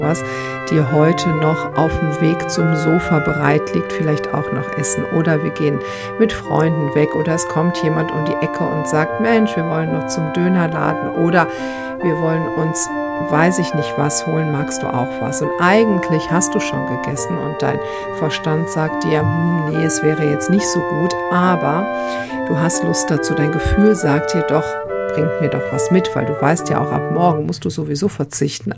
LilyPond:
<<
  \new Staff \with { instrumentName = "trumpet" } { \time 4/4 \tempo 4 = 70 e''4 f''4 g''4 f''4 | d''2.~ d''8 ais''8~ | ais''8 a''2 g''4.~ | g''2 a''2 |
g''2 a''2 | ais''2 a''4 g''4 | a''4 g''4 a''4 g''4 | fis''4 e''2 d''4 | }
  \new Staff \with { instrumentName = "horn" } { \time 4/4 c''4. b'8 c''4. d''8 | b'2.~ b'8 c''8~ | c''4. d''2 c''8~ | c''2. d''4~ |
d''4 c''2 d''4~ | d''2.~ d''8 c''8~ | c''4 d''4 c''4 b'8 cis''8 | d''2~ d''8 cis''8 a'4 | }
  \new Staff \with { instrumentName = "trombone" } { \time 4/4 g'4 f'4 g'4 gis'4 | g'1~ | g'8 f'2. e'8~ | e'8 f'8 g'8 e'8 f'2~ |
f'4 e'4 f'2 | g'2 f'4 g'4 | f'2 e'8 fis'8 g'4 | a'4 b'4 a'8. g'16 fis'4 | }
  \new Staff \with { instrumentName = "tuba" } { \time 4/4 c4 d4 e4 f4 | g2.~ g8 e'8~ | e'8 f'8 e'8 d'8 c'8 ais4 c'8~ | c'8 d'8 e'8 c'8 f'8 e'8 d'8 c'8 |
ais4 c'4 f'8 e'8 d'8 c'8 | ais8 a8 g4 d'4 dis'4 | f'4 b4 c'8 d'8 e'4 | a4 g4 a4 d4 | }
>>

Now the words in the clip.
was, die heute noch auf dem Weg zum Sofa bereit liegt, vielleicht auch noch essen. Oder wir gehen mit Freunden weg oder es kommt jemand um die Ecke und sagt, Mensch, wir wollen noch zum Dönerladen oder wir wollen uns weiß ich nicht was, holen magst du auch was. Und eigentlich hast du schon gegessen und dein Verstand sagt dir, hm, nee, es wäre jetzt nicht so gut, aber du hast Lust dazu. Dein Gefühl sagt dir doch, bringt mir doch was mit, weil du weißt ja auch ab morgen musst du sowieso verzichten.